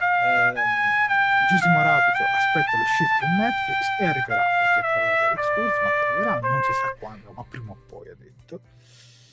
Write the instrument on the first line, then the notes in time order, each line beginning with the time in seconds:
trumpet
0.00 F5
0.55 G#5
1.08 G5
1.61 F5
2.14 G5
2.67 A5
3.21 G5
4.29 F5
4.82 E5
5.36 D5
6.42 C5